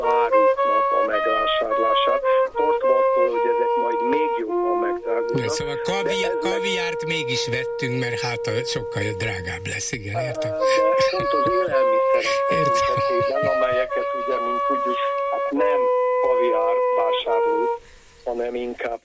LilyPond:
\new Staff \with { instrumentName = "saxophone" } { \time 4/4 \tempo 4 = 108 ais'8 c''8 cis''4 dis''4 cis''4 | c''8 ais'8 c''4 ais'2 | f'4 ais'2.~ | ais'1~ |
ais'2. c''4 | cis''4 c''4 cis''2 | dis''4 cis''2. | b'2. ais'4 | }